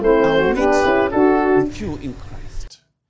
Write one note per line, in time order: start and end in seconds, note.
0.00 0.55 A3
0.00 0.55 C4
0.00 0.29 E4
0.00 0.55 C5
0.33 0.56 F#4
0.55 0.82 B3
0.55 0.83 D4
0.55 1.11 G4
0.55 1.10 B4
0.83 1.11 C#4
0.83 1.10 E4
1.11 1.67 D4
1.11 1.66 F#4
1.11 1.67 F#4
1.11 1.65 A4